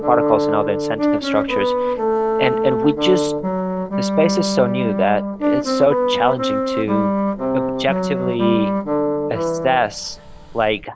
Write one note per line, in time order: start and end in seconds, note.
0.00 0.97 D3
0.97 1.21 D4
1.21 1.45 C#4
1.48 1.96 B3
1.96 2.95 A3
2.95 3.41 D3
3.41 3.89 F#3
3.89 5.37 G3
5.39 5.64 D4
5.64 5.87 C4
5.87 6.36 B3
6.36 6.86 C4
6.86 7.35 G3
7.37 7.86 C3
7.87 8.37 F#3
8.37 8.84 G3
8.84 9.32 D3
9.32 9.81 E3